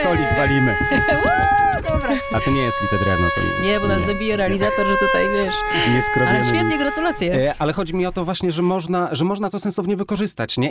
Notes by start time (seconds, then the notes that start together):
0.00 G#4
1.83 C#5
4.59 C5
5.45 G#4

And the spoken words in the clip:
Stolik walimy. dobra. A to nie jest lite drewno. To nie, bo nas nie. zabije realizator, że tutaj, wiesz... Nie Ale świetnie, nic. gratulacje. E, ale chodzi mi o to właśnie, że można, że można to sensownie wykorzystać, nie?